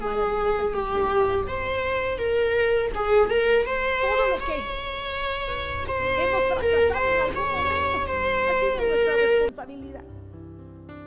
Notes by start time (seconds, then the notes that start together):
0.00 G#4
0.73 G4
1.47 C5
2.18 A#4
2.94 G#4
3.29 A#4
3.66 C5
4.39 C#5
5.87 C5
6.62 A#4
6.93 C5
7.35 C#5
8.07 C5
8.78 A#4